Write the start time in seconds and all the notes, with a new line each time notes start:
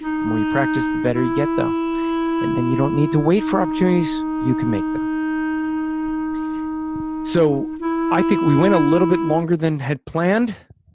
0.00 D#4
1.11 E4
3.33 D#4
7.79 E4